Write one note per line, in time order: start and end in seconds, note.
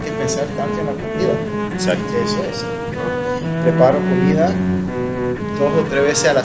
0.00 0.49 A3
0.49 0.98 G#3
1.01 1.46 A3
1.46 1.71 G#3
1.73 1.97 F#3
1.97 2.44 G#3
2.44 2.93 A#3
2.94 3.42 B3
3.42 3.90 E3
3.90 4.38 F#3
4.39 4.87 F#2
4.87 5.36 B2
5.38 5.86 G#3
5.86 6.35 A#3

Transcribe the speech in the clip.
que pensar tanto en la comida. Exacto. Eso es. Preparo comida dos o tres veces a la